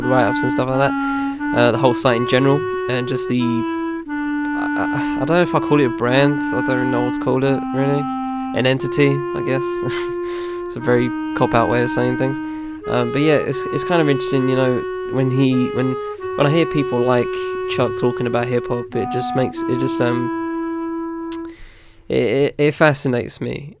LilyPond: \new Staff \with { instrumentName = "clarinet" } { \time 4/4 \tempo 4 = 89 d'4 cis'4 d'8 e'8 fis'4~ | fis'4 e'4 d'2 | e'4 d'2 c'4~ | c'4 f'2. |
dis'2. gis'4 | fis'2. gis'4 | fis'1 | b4 e'2. | }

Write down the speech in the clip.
the write ups and stuff like that, uh, the whole site in general, and just the I, I, I don't know if I call it a brand. I don't know what to call it really, an entity, I guess. it's a very cop out way of saying things, um, but yeah, it's it's kind of interesting, you know, when he when when I hear people like Chuck talking about hip hop, it just makes it just um it it, it fascinates me.